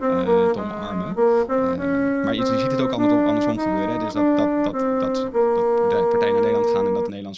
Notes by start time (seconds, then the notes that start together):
0.00 C4
0.25 A#3
0.56 G#3
1.15 A#3
1.48 C4
1.76 C#4
2.37 C4
2.96 D4
3.55 D#4
4.13 D4
4.72 C4
5.33 A#3